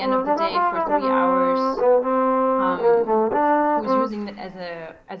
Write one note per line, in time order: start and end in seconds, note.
0.00 0.24 C4
0.24 0.37 D4
0.37 0.49 E4
0.53 0.74 F4
0.74 0.87 E4
0.88 1.00 D4
1.00 1.77 C4
1.79 2.02 B3
2.02 2.79 C4
2.80 3.05 A#3
3.05 3.31 A3
3.32 3.83 D4
3.84 4.09 C4